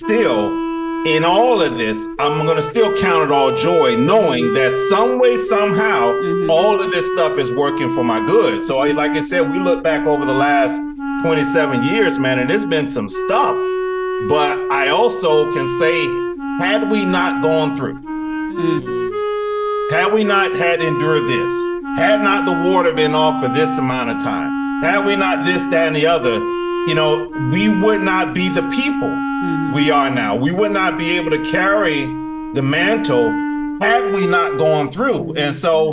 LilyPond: \new Staff \with { instrumentName = "clarinet" } { \time 4/4 \tempo 4 = 55 e'2 a'8 g'8 a'4 | g'8. fis'16 g'4 fis'4 e'4 | d'8 cis'8 d'4 cis'2 | fis'2 f'4 cis'4~ |
cis'8 dis'8 f'16 fis'16 gis'4 fis'8 f'4 | cis'4 c'4 cis'2 | f'4 dis'4 cis'2 | dis'2 d'4 g'4 | }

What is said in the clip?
still in all of this. I'm going to still count it all joy, knowing that some way, somehow, Mhm. all of this stuff is working for my good. So, I- like I said, we look back over the last 27 years, man, and there's been some stuff. But I also can say, had we not gone through, Mhm. Mm. had we not had endured this, had not the water been off for this amount of time, had we not this, that, and the other, you know, we would not be the people Mhm. we are now. We would not be able to carry the mantle had we not gone through. And so,